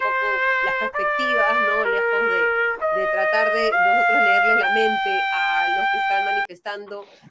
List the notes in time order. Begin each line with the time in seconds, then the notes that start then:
0.00 C5
0.93 D5
1.84 A#4
2.80 D#5
3.71 F5
4.62 G5